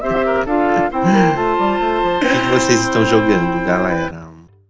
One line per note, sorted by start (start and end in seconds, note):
0.00 0.45 C4
0.00 0.46 G4
0.00 0.25 C5
0.00 0.44 E5
0.25 0.45 A#4
0.45 0.90 D4
0.45 0.90 F4
0.45 0.89 A4
0.45 0.91 F5
0.90 1.12 C4
0.90 1.34 E4
0.90 3.88 C5
0.90 1.36 G5
1.12 1.34 A#3
1.34 1.56 A3
1.34 2.23 F4
1.34 2.23 A5
1.58 1.79 G3
1.79 2.01 A3
2.02 2.21 F3
2.21 4.10 C4
2.21 4.11 E4
2.21 4.11 G5
3.88 4.10 B4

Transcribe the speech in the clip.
o que, que vocês estão jogando, galera?